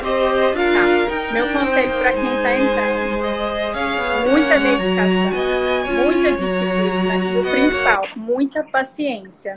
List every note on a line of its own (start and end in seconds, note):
0.00 0.52 C4
0.00 0.54 G4
0.00 0.56 C5
0.00 0.56 D#5
0.52 1.06 D4
0.52 1.06 F4
0.52 1.62 A#4
0.52 1.09 F5
1.06 3.18 D#4
1.06 1.36 D#4
1.06 2.15 G5
1.36 1.60 D4
1.60 1.86 C4
1.60 3.74 C5
1.87 2.13 A#3
2.14 3.74 G#3
2.14 3.21 G#5
3.19 4.25 G#4
3.19 3.73 D#5
3.73 3.98 C#4
3.73 5.33 C#5
3.73 4.25 F5
3.98 4.24 B3
4.25 4.54 A#3
4.25 4.80 C#4
4.25 4.78 F#5
4.55 4.78 G#3
4.78 5.31 F#3
4.78 5.86 F#4
4.78 5.30 A#5
5.30 5.85 B3
5.30 5.83 D#5
5.30 6.37 G#5
5.83 6.38 C#4
5.83 6.38 F4
5.83 7.42 C#5
6.38 7.43 F#3
6.38 7.96 F#4
6.38 7.43 A#5
7.43 7.70 B3
7.43 7.70 D#5
7.43 7.96 F#5
7.71 7.96 A#3
7.71 7.96 C#5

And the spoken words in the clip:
Tá. Meu conselho para quem está entrando: muita dedicação, muita disciplina e o principal, muita paciência.